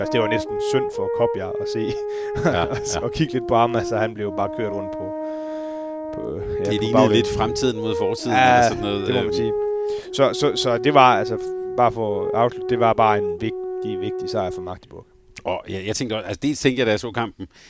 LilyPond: \new Staff \with { instrumentName = "horn" } { \time 4/4 \tempo 4 = 130 dis'4 gis'4 ais'4 gis'4~ | gis'2. f'4~ | f'4 dis'2.~ | dis'4.~ dis'16 gis'2~ gis'16~ |
gis'8. ais'4 dis'4 f'8 fis'8 gis'16~ | gis'4.~ gis'16 fis'2~ fis'16~ | fis'2 gis'4 fis'4 | gis'4 fis'2. | }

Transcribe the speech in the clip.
Altså, det var næsten synd for Kopja at se, ja, ja. og kigge lidt på ham. Altså, han blev bare kørt rundt på, på ja, Det lignede lidt fremtiden mod fortiden. Ja, eller sådan noget. det må man øhm. sige. Så, så, så det var, altså, bare for afslut, det var bare en vigtig, vigtig sejr for Magdeburg. Og jeg, jeg tænkte også, altså det tænkte jeg, da jeg så kampen,